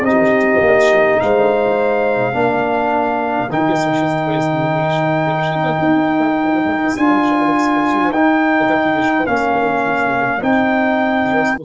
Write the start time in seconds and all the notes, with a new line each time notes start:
0.00 C4 D#4 D#5
0.06 G4
0.60 A#3
1.19 G#3 C5 F5
2.33 A#3 D4 A#4
3.49 D#3 D#4 G5
5.78 D#4
6.96 D4 F4 G#5
8.09 D#4 G5
9.25 A#3 C#4 F5
10.40 C4 D#4 G5